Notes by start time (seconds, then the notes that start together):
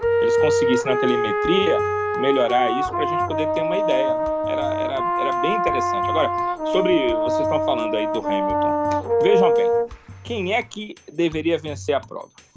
0.00 A#4
0.84 G#4
2.47 F#4
2.91 F4
3.28 D#4
4.93 F4
6.58 D#4
8.22 D4
9.05 A#3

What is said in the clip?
eles conseguissem na telemetria melhorar isso para a gente poder ter uma ideia. Né? Era, era, era bem interessante. Agora, sobre. Vocês estão falando aí do Hamilton. Vejam bem, quem é que deveria vencer a prova?